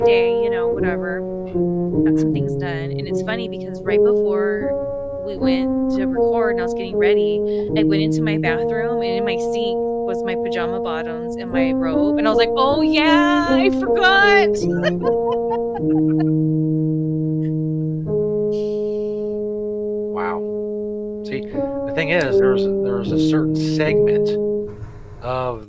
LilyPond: \new Staff \with { instrumentName = "tuba" } { \time 4/4 \tempo 4 = 78 ais4 fis4 f8 dis8 cis4 | fis4 gis4 cis'4 c'4 | ais4 gis4 dis4 ais4~ | ais2. c'8 d'8 |
ais8 dis'8 d'8 c'8 ais8 gis8 f8 ais8~ | ais8 dis2. gis8~ | gis1 | cis'4 g4 dis4 gis4 | }